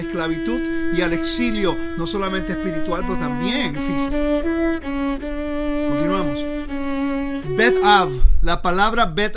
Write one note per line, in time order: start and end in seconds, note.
0.00 2.22 E4
2.26 2.99 D#4
2.99 3.73 B3
3.75 4.11 C#4
4.11 4.43 D4
4.43 4.80 E4
4.82 5.20 C#4
5.20 6.68 D4
6.68 7.42 C#4
7.44 8.18 F#4